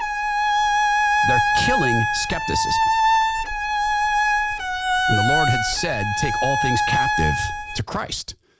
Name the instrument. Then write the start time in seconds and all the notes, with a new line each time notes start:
violin
0.00 G#5
2.30 A5
3.45 G#5
4.59 F#5
5.76 G#5